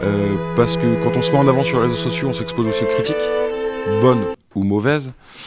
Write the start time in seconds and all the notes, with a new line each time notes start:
0.00 E3 E4 G#4 B4
2.61 A3 A4 C5
3.04 B3 D5
3.50 C4 A4